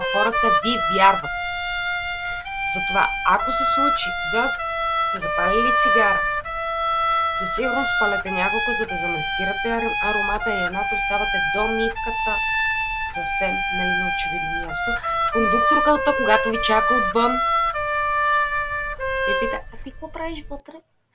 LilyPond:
\new Staff \with { instrumentName = "oboe" } { \time 4/4 \tempo 4 = 98 c''8 d''8 e''4 f''2 | g''4. e''4 f''4 e''8~ | e''8 d''2 e''4.~ | e''8 f''4 gis''4 g''4. |
gis''4 f''8 g''2 a''8~ | a''4. g''2~ g''8 | f''8 e''8 d''4 c''4 d''4 | e''4 d''2 c''4 | }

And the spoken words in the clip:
Хората ви вярват. Затова, ако се случи да сте запалили цигара, със сигурност спаляте няколко, за да замескирате аромата и едната оставате до мивката, съвсем нали, на очевидно място. Кондукторката, когато ви чака отвън, и пита, а ти какво правиш вътре?